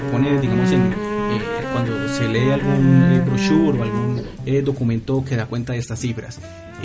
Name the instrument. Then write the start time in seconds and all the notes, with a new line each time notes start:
cello
0.00 C#3
0.44 F#3
0.93 G#3
1.40 A#3
1.62 C4
1.88 C#4
2.35 G#3
2.61 G3
2.80 F3
3.27 G3
3.76 G#3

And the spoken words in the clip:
pone, digamos, en eh, cuando se lee algún brochure o algún documento que da cuenta de estas cifras.